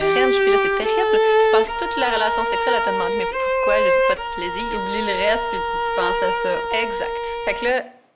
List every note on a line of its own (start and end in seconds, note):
0.00 0.81 G4
0.83 1.66 A4
1.67 3.32 A#4
3.32 4.16 C5
4.16 7.70 A#4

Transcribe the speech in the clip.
French, puis là, c'est terrible. Tu passes toute la relation sexuelle à te demander, mais pourquoi j'ai pas de plaisir? Tu oublies le reste, puis tu, tu, penses à ça. Exact. Fait que là,